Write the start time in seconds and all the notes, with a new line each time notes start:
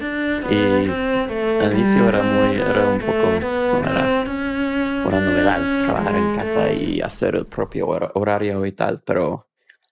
0.00 D4
0.42 B3
0.87 C4
1.28 A3
1.73 G3
2.12 C4
2.57 B3
3.00 A3
3.41 B3
3.85 C4
4.26 C#4
5.11 D4
5.52 C#4
5.97 G#3
6.40 A3